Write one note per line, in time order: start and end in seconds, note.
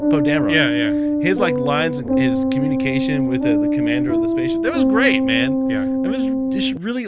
0.00 1.35 D4
1.36 2.03 B3
2.07 3.40 C4
3.40 4.08 D4
4.08 4.73 E4
4.73 6.75 C4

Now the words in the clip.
Poe Dameron. Yeah. Yeah. his like lines and his communication with the, the commander of the spaceship that was great, man. Yeah. It was just really